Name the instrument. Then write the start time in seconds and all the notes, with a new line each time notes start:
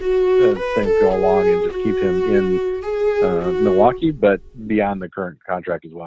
viola
0.00 F#4
0.55 B4
0.84 A4
1.11 G#4
1.70 F#4
2.82 G#4
3.41 F#4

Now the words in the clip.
as things go along and just keep him in uh, Milwaukee, but beyond the current contract as well.